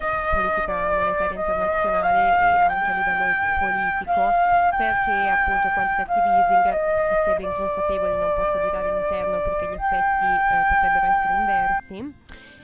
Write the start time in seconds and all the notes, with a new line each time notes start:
0.00 D#5
0.67 D5
1.35 D#5
2.02 F5
2.68 G5
4.06 F5
4.71 G5
6.07 F5
6.71 D#5
7.41 D5
9.77 G5